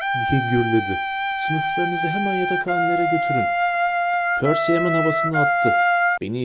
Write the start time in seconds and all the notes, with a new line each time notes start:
0.00 G5
2.67 F5
4.44 E5
5.33 F5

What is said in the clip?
diye gürledi. Sınıflarınızı hemen yatakhanelere götürün. Percy hemen havasını attı. Beni